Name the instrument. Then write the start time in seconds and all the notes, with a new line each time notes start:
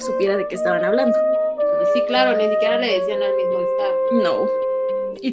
horn
0.00 C5
0.26 D5
0.54 D#5
1.57 D5
2.07 D#5
2.86 C#5
3.10 C5